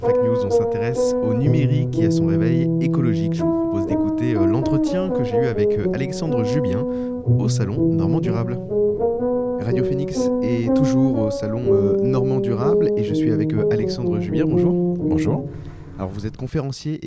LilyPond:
\new Staff \with { instrumentName = "tuba" } { \time 4/4 \tempo 4 = 124 b4 ais4 b4 b,4 | e2. e'4 | dis'4 e'8 dis'8 cis'8 b8 ais8 gis8 | fis4 b2 b,4 |
e4 fis4 gis8 ais8 b4 | fis4 b4 c'4 cis'4 | g2 gis4 dis4 | gis8 fis8 f8 dis8 f4 dis8 cis8 | }